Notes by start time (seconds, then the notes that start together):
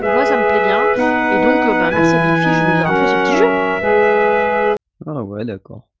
0.00 G#3 G#4 B4 E5
0.95 B3 D#4 F#5
1.89 E3 E4 G#5
2.39 D#4
2.85 F#3 C#4 A#4 F#5
3.32 E5
3.81 G#3 G#4 B4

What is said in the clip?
Moi, ça me plaît bien et donc, heu, ben, merci à Big Fish de nous avoir fait ce petit jeu. Ah ouais, d'accord.